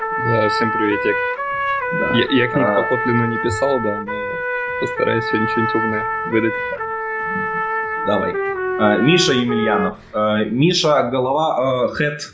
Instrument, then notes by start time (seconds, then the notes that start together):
trumpet
0.00 A4
0.90 B4
1.36 C#5
1.80 B4
2.27 A4
4.06 B4
4.96 A4
6.31 B4
6.78 A4
8.33 G4
8.54 F#4
9.48 G#4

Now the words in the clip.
Да, всем приветик. Да. Я, я книг а... по Kotlin не писал, да, но постараюсь сегодня что-нибудь умное выдать. Давай. Uh, Миша Емельянов. Uh, Миша, голова uh, head,